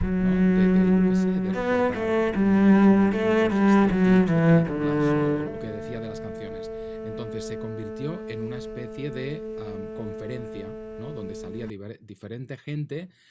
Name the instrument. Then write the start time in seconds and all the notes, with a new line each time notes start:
cello
0.01 F#3
1.54 B3
1.94 A3
2.35 G3
3.12 A3
3.50 G3
3.91 F#3
4.27 E3
4.68 D3
5.46 A3